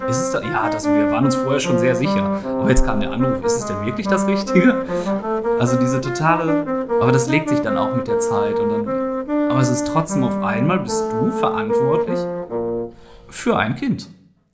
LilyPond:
\new Staff \with { instrumentName = "bassoon" } { \time 4/4 \tempo 4 = 149 c'4 f'8 dis'8 d'4 c'4 | f4 g4 c2 | c'8 ais8 gis4 g4 c'4 | f8 g8 a8 ais8 c'4 f'8 dis'8 |
d'8 c'8 ais4 dis'8 d'8 c'4 | ais2 c'4 d'4~ | d'4 g2 a4~ | a4 ais4 f4 ais,4 | }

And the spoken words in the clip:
Ist es da? Ja, das, wir waren uns vorher schon sehr sicher. Aber jetzt kam der Anruf. Ist es denn wirklich das Richtige? Ja. Also diese totale, aber das legt sich dann auch mit der Zeit und dann, aber es ist trotzdem auf einmal bist du verantwortlich für ein Kind.